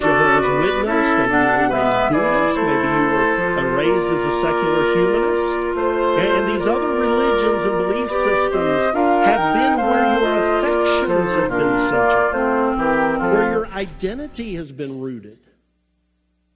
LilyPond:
<<
  \new Staff \with { instrumentName = "flute" } { \time 4/4 \tempo 4 = 141 d''2 e''4 fis''4 | e''4 d''4 c''2~ | c''4 d''2.~ | d''4. c''2 d''8~ |
d''1 | dis''4 f''4 g''4 f''4 | dis''4 d''4 c''4 ais'4 | d''4 c''4 ais'4 a'4 | }
  \new Staff \with { instrumentName = "oboe" } { \time 4/4 a'4 b'4 a'2 | b'4 gis'4 a'2~ | a'4 ais'2.~ | ais'4. c''2 ais'8~ |
ais'2. d''4 | c''4 ais'2 c''4~ | c''4 ais'4 a'4 f'4~ | f'2 g'4 f'4 | }
  \new Staff \with { instrumentName = "clarinet" } { \time 4/4 fis'2 e'4 d'4 | b4 e'2. | f'1~ | f'1~ |
f'2. g'4~ | g'4 f'4 dis'4 c'4 | f'2~ f'8 dis'8 d'4 | ais4 c'2. | }
  \new Staff \with { instrumentName = "bassoon" } { \time 4/4 d'8 cis'8 b4 cis'4 d'4 | gis4 e4 a2 | f4 ais2.~ | ais4. a2 ais8~ |
ais2. b4 | c'4 d'4 dis'4 a4~ | a4 ais4 f4 ais,4 | ais4 a4 e4 f4 | }
>>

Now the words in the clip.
Jehovah's Witness. Maybe you were raised Buddhist. Maybe you were uh, raised as a secular humanist. And these other religions and belief systems have been where your affections have been centered, where your identity has been rooted.